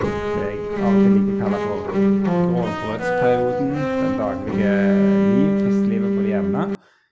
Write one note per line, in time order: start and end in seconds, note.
0.02 0.76 G#3
0.76 1.49 G3
1.49 1.87 G#3
1.92 2.26 G3
2.26 2.62 F3
2.62 2.99 D#4
2.99 3.73 B3
3.73 4.48 C4
4.50 6.75 G3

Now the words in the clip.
det jeg av og til liker å kalle for grovbrødsperioden, den daglige liv, festlivet på det jevne.